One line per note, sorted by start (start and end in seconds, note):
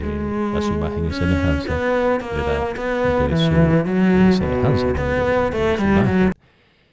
0.02 1.10 G#3
1.10 1.65 C#4
1.67 2.20 B3
2.20 2.75 A#3
2.76 3.30 B3
3.30 3.85 E3
3.85 4.40 F#3
4.40 4.95 B2
4.97 5.52 B3
5.52 5.78 A3
5.78 6.04 G3
6.04 6.32 F#3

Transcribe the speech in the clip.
a su imagen y semejanza le da de su semejanza, ¿no? de su imagen.